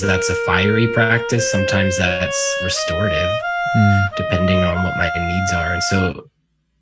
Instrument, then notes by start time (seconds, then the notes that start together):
clarinet
0.01 A#4
1.35 C5
2.06 C#5
2.74 D#5
3.41 F5
4.11 D#5
4.74 F5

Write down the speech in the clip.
that's a fiery practice, sometimes that's restorative, Mm. depending on what my needs are. And so